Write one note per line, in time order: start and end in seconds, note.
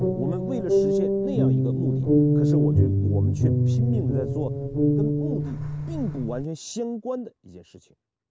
0.00 0.67 F#3
0.67 1.35 G3
1.35 2.03 C3
2.06 2.73 D3
2.73 3.40 G2
3.40 4.08 B2
4.08 4.74 C#3
4.74 5.43 D3